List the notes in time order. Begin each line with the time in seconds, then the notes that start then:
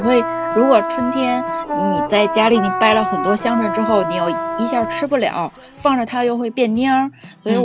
0.00 E4
1.67 D4
2.10 E4
2.54 F#4
3.39 E4